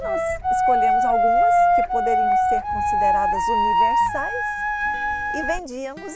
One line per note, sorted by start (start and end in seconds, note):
0.00 0.37 E5
0.41 1.11 F#5
1.11 1.86 F5
1.87 2.61 F#5
2.61 3.34 G#5
3.34 4.08 A#5
4.08 5.56 G#5